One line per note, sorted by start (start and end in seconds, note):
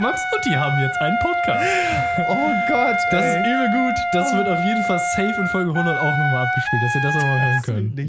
0.00 0.94 F#5
0.94 5.70 F5
5.74 6.65 F#5
6.65 7.60 G#5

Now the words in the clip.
Max und die haben jetzt einen Podcast. Oh Gott. Das ey. ist übel gut. Das wird auf jeden Fall safe in Folge 100 auch nochmal abgespielt, dass ihr das auch mal hören könnt.